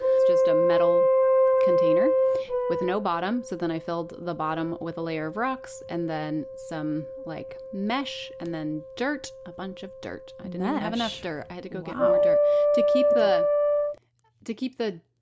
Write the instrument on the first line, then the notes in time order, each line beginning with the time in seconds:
horn
0.00 C5
2.48 B4
2.95 C5
11.98 D5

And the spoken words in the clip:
It's just a metal container with no bottom. So then I filled the bottom with a layer of rocks and then some like mesh and then dirt, a bunch of dirt. I didn't have enough dirt. I had to go get more dirt to keep the to keep the